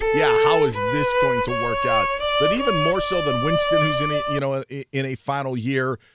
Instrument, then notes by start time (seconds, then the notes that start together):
violin
0.00 A4
0.74 B4
1.48 C#5
2.19 D5
2.58 C#5
2.94 D5